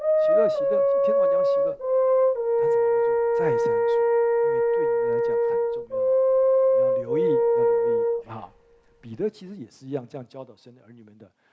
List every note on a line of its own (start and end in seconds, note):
0.00 0.55 D#5
0.55 1.73 C#5
1.79 2.35 C5
2.35 5.88 A#4
5.90 7.07 C5
7.07 8.25 A#4